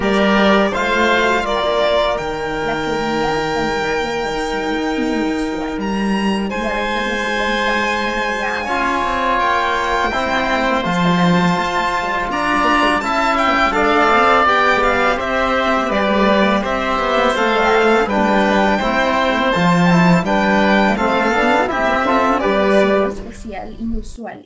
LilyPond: <<
  \new Staff \with { instrumentName = "violin" } { \time 4/4 \tempo 4 = 83 d''4 f''4 d''4 g''4~ | g''1 | ais''4 gis''2.~ | gis''4 g''2 a''4~ |
a''4 ais''4 a''8 g''8 f''4 | g''8 f''8 e''4 d''4 e''4 | f''4 g''2 a''4 | g''4 f''4 e''4 d''4 | }
  \new Staff \with { instrumentName = "oboe" } { \time 4/4 ais'4 c''4 ais'2~ | ais'1~ | ais'4 c''2. | cis''2 c''2~ |
c''4 d''4 e''4 d''4~ | d''4 c''4 b'4 c''4~ | c''4 b'4 c''2 | b'4 a'4 g'8 a'8 b'4 | }
  \new Staff \with { instrumentName = "trombone" } { \time 4/4 g'4 f'2 dis'4~ | dis'1~ | dis'1 | f'2 e'4 f'4~ |
f'2 e'4 a'4 | g'1 | a'4 d'4 e'4 f'8 e'8 | d'4 c'8 d'8 e'8 f'8 g'4 | }
  \new Staff \with { instrumentName = "cello" } { \time 4/4 g4 a4 ais4 dis4~ | dis2 dis'2 | g4 gis2. | cis'8 c'8 ais4 c'4 f4 |
f'4 d'4 cis'4 d'8 c'8 | b4 c'4 g4 c'8 b8 | a4 g4 c'4 f4 | g4 a8 b8 c'4 g4 | }
>>